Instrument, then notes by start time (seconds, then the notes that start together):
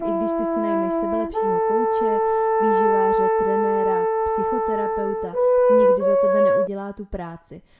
horn
0.00 E4
1.32 A4
5.33 B4
5.99 C#5